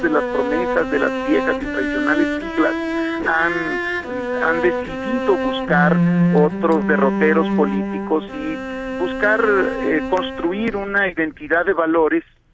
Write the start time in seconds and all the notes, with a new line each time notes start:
0.00 B3
0.79 C4
1.64 D4
2.40 E4
3.27 F4
4.04 B3
4.87 C4
5.68 F3
6.49 G3
8.27 C4